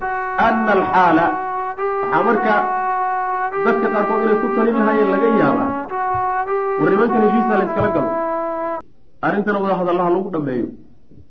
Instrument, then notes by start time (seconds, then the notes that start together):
trombone
0.01 F#4
1.77 G4
2.35 F#4
3.52 G4
4.71 C#4
5.89 F#4
6.47 G4
7.08 F#4
7.65 E4